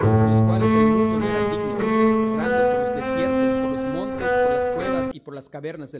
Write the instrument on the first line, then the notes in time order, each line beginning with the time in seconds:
double bass
0.01 A2
0.60 A3
1.20 G#3
1.81 A3
2.41 B3
2.99 C4
4.20 B3
4.81 C4